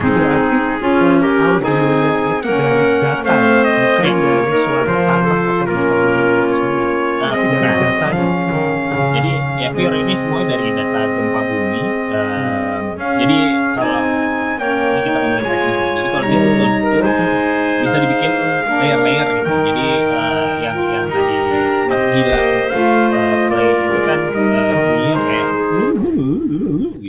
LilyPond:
<<
  \new Staff \with { instrumentName = "trumpet" } { \time 4/4 \tempo 4 = 74 gis'4. ais'8 gis''4 fis''4 | f''8 dis''8 cis''4 c''4 ais'4 | cis''4 dis''4 f''2 | dis''1 |
f''4 gis''4 g''4 gis''4 | ais''4 gis''4 f''2 | g''2 ais''4 dis''4 | f''8 dis''8 d''4 dis''4 c''4 | }
  \new Staff \with { instrumentName = "clarinet" } { \time 4/4 dis'4 f'8 g'8 gis'4 ais'4 | c''4 f'8 ais'4 a'8 f'4~ | f'4 gis'2.~ | gis'1~ |
gis'2 cis''2~ | cis''8. ais'16 c''2 ais'4~ | ais'2. c''4~ | c''4 ais'2~ ais'8 gis'8 | }
  \new Staff \with { instrumentName = "saxophone" } { \time 4/4 c'4 cis'4 dis'4 cis'4 | c'4 cis'8 dis'8 f'4 cis'4~ | cis'4 c'4 cis'2 | c'1 |
cis'4 dis'4 cis'8 dis'8 f'4 | dis'2. d'4 | dis'4. f'8 g'2 | f'2 dis'2 | }
  \new Staff \with { instrumentName = "double bass" } { \time 4/4 gis4 cis'4 c'4 ais4 | a4 ais4 f4 ais4~ | ais4 gis8 fis8 f8 dis8 cis4 | gis1 |
cis'4 c'4 ais4 gis4 | g4 gis2 ais4 | dis2 dis'8 d'8 c'8 ais8 | a4 ais8 gis8 g8 dis8 gis4 | }
>>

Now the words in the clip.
ini berarti eh, audionya itu dari data ya, bukan dari suara tanah atau gempa buminya itu sendiri ya. Eh, tapi dari bukan. datanya. Jadi ya pure ini semuanya dari data gempa bumi. Em, Jadi kalau ini kita ngomongin teknis ya. Jadi kalau di Iya, Tuton iya, itu bisa dibikin layer-layer gitu. Jadi eh, yang yang tadi Mas Gilang eh, play itu kan eh, bunyinya kayak gitu.